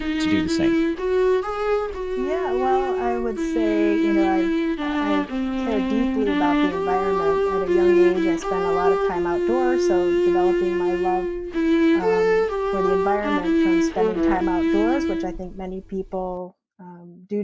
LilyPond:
\new Staff \with { instrumentName = "viola" } { \time 4/4 \tempo 4 = 125 dis'4 e'4 fis'4 gis'4 | fis'2. e'4~ | e'2 d'4 c'4~ | c'4 d'4 g'2 |
f'4 e'8 g'4. f'4~ | f'1 | e'4 a'4 g'4. d'8 | e'4 a8 e8 e'2 | }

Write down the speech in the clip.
to do the same. Yeah, well, I would say, you know, I've I've cared deeply about the environment at a young age. I spent a lot of time outdoors, so developing my love um, for the environment from spending time outdoors, which I think many people um, do